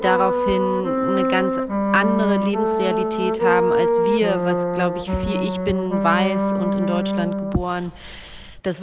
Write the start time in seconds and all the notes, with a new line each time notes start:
0.00 B3
0.82 C4
1.68 G3
2.52 A3
3.38 A#3
4.20 F3
5.06 F#3
5.88 G3